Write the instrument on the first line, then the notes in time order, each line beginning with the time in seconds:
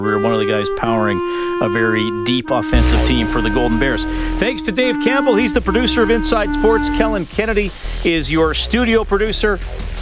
clarinet
0.00 G4
0.81 F4
2.42 D#4
4.78 D4
5.65 D#4
6.40 D4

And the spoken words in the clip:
We are one of the guys powering a very deep offensive team for the Golden Bears. Thanks to Dave Campbell. He's the producer of Inside Sports. Kellen Kennedy is your studio producer.